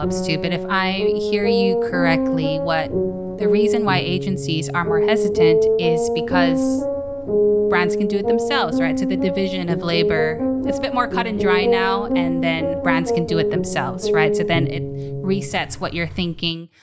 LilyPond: \new Staff \with { instrumentName = "tuba" } { \time 4/4 \tempo 4 = 124 fis2 gis4 ais4 | c'4 cis'4 fis4 gis4 | cis2 gis4 a4 | ais4 c'4 cis'4 gis4~ |
gis4 ais4 c'4 cis'4 | fis8 gis8 ais8 c'8 cis'4 fis8 gis8 | ais4 c'4 cis'8 c'8 ais8 gis8 | fis4 gis4 cis2 | }